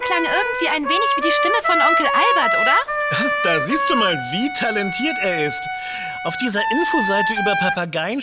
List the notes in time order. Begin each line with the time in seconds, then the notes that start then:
0.00 B4
0.84 C#5
1.20 D5
1.63 E5
2.03 C#5
2.41 E5
2.87 D5
3.69 C#5
4.09 F#5
6.55 A5
7.35 G5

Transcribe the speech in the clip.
klang irgendwie ein wenig wie die Stimme von Onkel Albert, oder? Da siehst du mal, wie talentiert er ist. Auf dieser Infoseite über Papageien